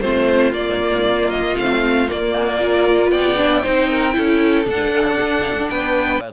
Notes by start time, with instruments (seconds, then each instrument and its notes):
0.00 cello A3, viola C4, violin F4 C5
0.52 cello A#3, viola A#3, violin D5
1.30 violin D#5
1.56 cello A3, viola C4, violin F5
2.08 viola A#3, cello A#3, violin D5
2.59 viola F4, violin A#4
3.10 cello B3, violin D5 G5
3.36 viola D4
3.63 cello C4, viola D#4, violin C5
3.89 violin A#4
4.12 cello C#4, viola E4, violin A4
4.65 cello D4, viola D4, violin F#5
5.69 cello B3, violin B4 G5